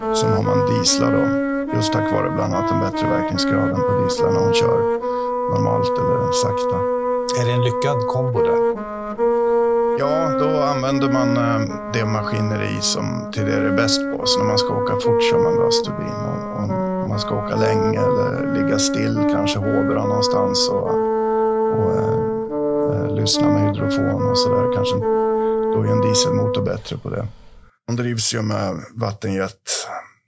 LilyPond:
\new Staff \with { instrumentName = "bassoon" } { \time 4/4 \tempo 4 = 72 a8 b8 cis'4 dis'4 e'8 dis'8 | cis'8 b8 ais4 b2~ | b2 ais8 gis8 ais4 | c'4 cis'4 gis2 |
cis'4 b4 ais4 gis4 | fis8 gis8 a8 b8 cis'4 d'8 cis'8 | b4 a2 d4 | d'8 cis'8 b4 a4 b4 | }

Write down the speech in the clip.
sen har man dieslar då. Just tack vare bland annat en bättre verkningsgrad än på dieslar när hon kör normalt eller sakta. Är det en lyckad kombo där? Ja, då använder man eh, det maskineri som till det är bäst på. Så när man ska åka fort kör man gasturbin. Om man ska åka länge eller ligga still, kanske hovra någonstans och, och eh, eh, lyssna med hydrofon och så där. Kanske, då är en dieselmotor bättre på det. De drivs ju med vattenjet